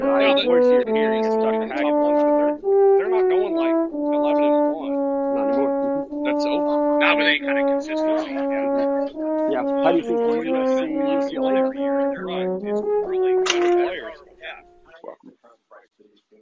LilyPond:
\new Staff \with { instrumentName = "horn" } { \time 4/4 \tempo 4 = 138 cis'4 b4 a2 | d'2 g'4 fis'4 | e'4 d'2 cis'4~ | cis'2 d'2~ |
d'4 cis'4 dis'4 cis'4~ | cis'4 dis'4 cis'4 ais4 | c'4 cis'4 c'4 cis'4 | fis4 gis8 gis'8 fis'4 f'4 | }